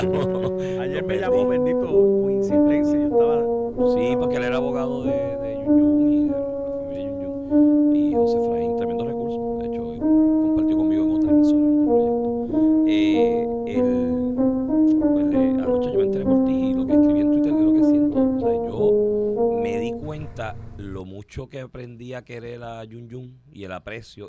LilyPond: \new Staff \with { instrumentName = "tuba" } { \time 4/4 \tempo 4 = 96 fis2 b4 g4 | d'4 ais4 b2 | cis'4 d'4 cis'2 | d'4 ais2. |
dis'2 d'4 ais4 | dis'4 ais4 b4 c'8 dis'8 | d'8 c'8 b8 g8 c'4 d'4 | dis'8 d'8 c'8 ais8 gis4 ais4 | }